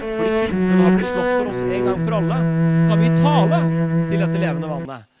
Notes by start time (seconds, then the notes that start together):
0.00 A3
0.51 F#3
1.01 B3
1.48 B2
1.95 E3